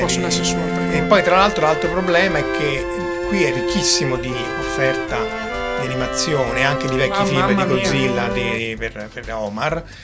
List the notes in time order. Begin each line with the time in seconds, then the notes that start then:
0.00 F3 C4 A4 F5
1.17 F4 A4 C5
1.96 E4 G4 G5
2.74 F4 A5
4.27 G4 G5
4.33 E4
5.07 A3 A4 F5
5.47 B3 G4 D5
5.84 C4 E5
6.27 C5
6.85 C3
7.03 G3 D5
7.79 B4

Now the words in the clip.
possono essere su altre cose. E poi, tra l'altro, l'altro problema è che qui è ricchissimo di offerta di animazione, anche di vecchi Ah, film di. Godzilla di- per, per Omar.